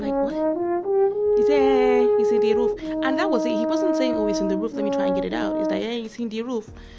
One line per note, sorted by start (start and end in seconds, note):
0.00 0.27 C#4
0.27 0.55 D#4
0.55 0.82 F4
0.83 1.10 G4
1.10 2.77 G#4
2.78 4.71 D#4
4.71 5.26 C#4
5.29 5.84 D#4